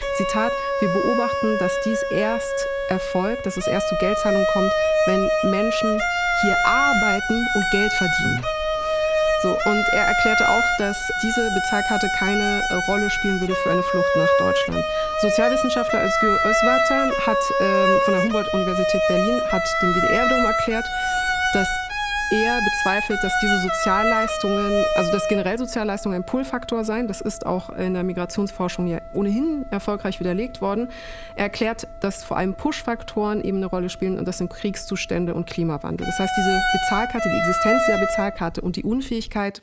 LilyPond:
\new Staff \with { instrumentName = "violin" } { \time 4/4 \tempo 4 = 50 cis''2. dis''4~ | dis''4 f''4 fis''4 dis''4 | f''4 fis''2~ fis''16 cis''8.~ | cis''16 dis''4 e''4 cis''4 dis''8.~ |
dis''16 e''4 fis''4 gis''4 fis''8 e''16~ | e''16 dis''4 e''2~ e''8.~ | e''1~ | e''2 fis''4 e''4 | }